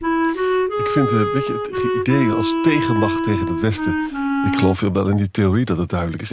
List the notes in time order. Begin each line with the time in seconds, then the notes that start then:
0.01 E4
0.34 F#4
0.68 G#4
1.70 F#4
2.06 E4
3.73 D#4
4.10 C#4